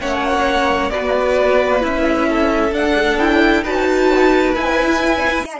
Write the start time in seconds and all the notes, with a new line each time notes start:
0.00 A#3 C#4 C#5 F#5
0.89 B3 F#4 B4 D5
1.80 C#4 E4 E5
2.28 A4
2.71 D4 F#5
3.18 E4 G5
3.62 D#4 F#4 B4 A5
4.53 E4 G#5